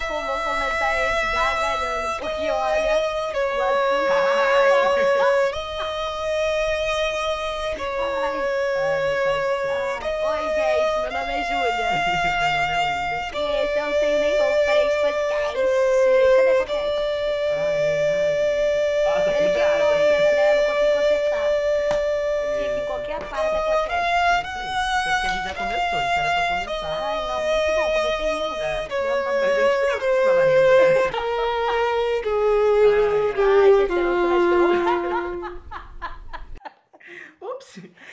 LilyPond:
\new Staff \with { instrumentName = "violin" } { \time 4/4 \tempo 4 = 54 e''2 dis''4 cis''4~ | cis''4 dis''2 cis''4~ | cis''4 dis''4 f''2 | d''2 c''4 d''4~ |
d''1~ | d''4 dis''8 f''8 fis''4 f''4 | dis''2 cis''4 c''4 | ais'4 gis'4 g'8 f'4. | }